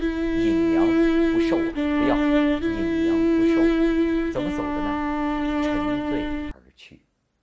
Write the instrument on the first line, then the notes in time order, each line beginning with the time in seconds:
viola
0.00 E4
1.74 D4
2.60 E4
4.36 D4